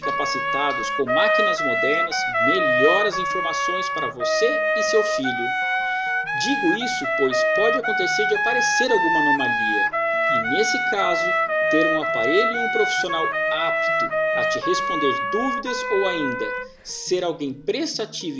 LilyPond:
\new Staff \with { instrumentName = "trumpet" } { \time 4/4 \tempo 4 = 115 cis''2 dis''4 e''4 | fis''8 e''8 dis''4 cis''2 | dis''2 fis''2 | gis''4 fis''8 e''8 dis''4 fis''4 |
gis''4 a''4 gis''4 e''4 | fis''4 e''4 dis''4 e''4 | fis''4 cis''8 dis''8 e''4 dis''4 | cis''2 b'2 | }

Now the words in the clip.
capacitados, com máquinas modernas, melhora as informações para você e seu filho. Digo isso pois pode acontecer de aparecer alguma anomalia, e nesse caso, ter um aparelho e um profissional apto a te responder dúvidas ou ainda ser alguém prestativo